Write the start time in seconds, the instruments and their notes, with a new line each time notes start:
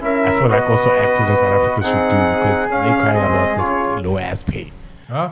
0.00 bassoon C#4, trombone E4, flute A#4, trumpet E5
0.48 bassoon B3, trombone F#4, flute B4, trumpet D#5
1.80 bassoon C4, trombone D#4, flute G#4, trumpet F#5
2.68 bassoon C#4, trombone C#4, trumpet F5
3.14 bassoon G#3, trombone C4, trumpet D#5
3.57 bassoon C#3, trombone F4, trumpet C#5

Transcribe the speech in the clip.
I feel like also actors in South Africa should do because they're crying about this low ass pay. Huh?